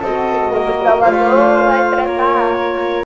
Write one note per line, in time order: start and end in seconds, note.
0.00 0.53 C4
0.00 1.02 F#4
0.00 0.51 A4
0.00 1.02 D#5
0.53 1.04 A#3
0.53 1.01 A#4
1.01 2.05 A3
1.01 3.03 F4
1.01 2.02 C5
1.01 2.03 F5
2.03 3.03 A#3
2.03 3.03 A#4
2.03 3.03 C#5